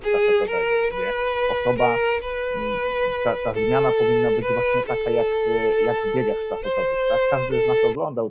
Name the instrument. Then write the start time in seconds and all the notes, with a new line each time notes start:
violin
0.03 G#4
0.47 A#4
0.90 B4
1.76 A#4
2.21 B4
3.54 A4
4.41 B4
4.86 A4
6.63 C5
7.50 A4